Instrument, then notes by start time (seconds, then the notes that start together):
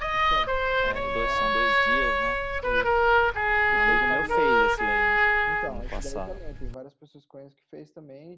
oboe
0.00 D#5
0.46 C5
0.94 C#5
2.62 B4
2.84 A#4
3.34 G#4
4.29 A#4
4.77 G#4